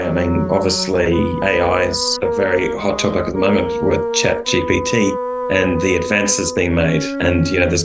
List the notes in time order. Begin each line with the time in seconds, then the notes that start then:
0.00 F#3
1.10 B3
2.22 A#3
2.76 G#3
3.33 A#3
4.43 B3
6.67 C#4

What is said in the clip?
I mean, obviously, AI is a very hot topic at the moment with Chat GPT and the advances being made. And, you know, there's